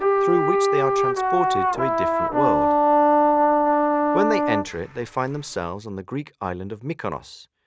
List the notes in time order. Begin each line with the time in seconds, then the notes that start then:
0.00 G4
1.16 F#4
1.77 E4
2.32 D4